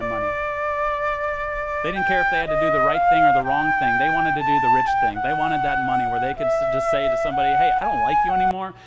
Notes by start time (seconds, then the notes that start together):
0.00 D5
1.95 G5
2.44 D#5
2.93 F5
3.43 G5
4.39 A5
4.86 G5
5.14 F#5
6.36 E5
7.30 F#5
7.81 G#5
8.29 F#5